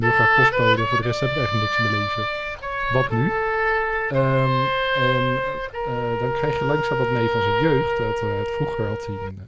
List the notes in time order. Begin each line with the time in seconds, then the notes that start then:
0.02 A4
0.52 B4
0.76 C#5
1.02 D5
2.61 C#5
3.10 A4
4.14 C5
5.73 A#4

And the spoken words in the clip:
heel graag postbode en voor de rest heb ik eigenlijk niks in mijn leven. Wat nu? Ehm, en dan krijg je langzaam wat mee van zijn jeugd. Dat, vroeger had hij een